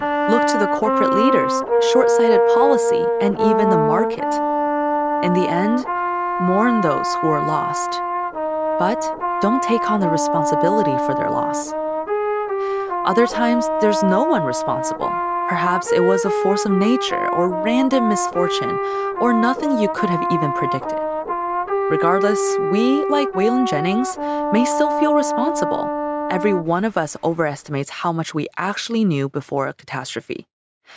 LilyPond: \new Staff \with { instrumentName = "trombone" } { \time 4/4 \tempo 4 = 72 d'4 c'4 ais2 | a4 d'2 f'4~ | f'2 dis'4 f'4 | d'2 dis'8 gis'8 g'8 f'8 |
dis'2 f'4 ais'8 gis'8 | g'8 f'8 dis'8 f'8 g'4 f'8 dis'8 | f'4 dis'8 f'8 g'2 | fis'4 d'2. | }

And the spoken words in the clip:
Look to the corporate leaders, short sighted policy, and even the market. In the end, mourn those who are lost. But don't take on the responsibility for their loss. Other times, there's no one responsible. Perhaps it was a force of nature or random misfortune or nothing you could have even predicted. Regardless, we, like Waylon Jennings, may still feel responsible. Every one of us overestimates how much we actually knew before a catastrophe.